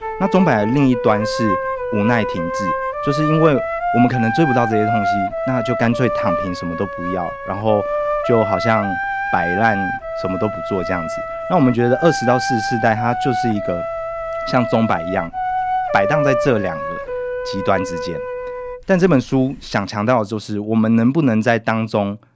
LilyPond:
\new Staff \with { instrumentName = "flute" } { \time 4/4 \tempo 4 = 102 a'4. b'8 c''4 b'4 | c''4 d''4 e''8 f''8 g''4 | f''4 e''4 d''4 cis''4~ | cis''4 d''4 e''4 g''4~ |
g''4 e''2. | g''2 fis''4 e''4~ | e''2 fis''4 d''4 | cis''4 b'2. | }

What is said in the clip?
那钟摆的另一端是无奈停滞，就是因为我们可能追不到这些东西，那就干脆躺平，什么都不要，然后就好像摆烂，什么都不做这样子。那我们觉得二十到四十世代，它就是一个像钟摆一样摆荡在这两个极端之间。但这本书想强调的就是，我们能不能在当中